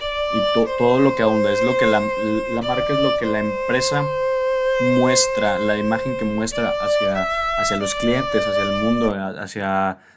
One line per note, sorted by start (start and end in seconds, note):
0.00 0.65 D5
0.65 2.61 C5
2.62 3.22 D5
3.22 6.48 C5
6.51 7.14 D5
7.14 7.79 E5
7.79 9.10 D5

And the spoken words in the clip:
y todo lo que ahonda. Es lo que la, la, marca es lo que la empresa muestra, la imagen que muestra hacia, hacia los clientes, hacia el mundo, hacia